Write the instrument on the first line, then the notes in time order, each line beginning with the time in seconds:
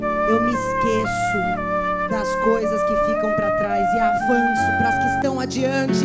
flute
0.01 D5
0.52 C5
1.04 F5
1.56 D5
2.08 C5
2.61 D5
3.14 D#5
3.67 F5
4.19 G5